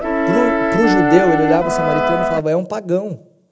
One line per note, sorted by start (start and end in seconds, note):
0.00 0.79 C#4
0.00 0.81 E4
0.00 1.60 A4
0.00 0.80 E5
0.79 1.59 D4
0.79 1.61 D4
0.79 1.60 F#5
1.60 2.41 G#3
1.60 2.41 B3
1.60 2.40 B4
1.60 2.40 E5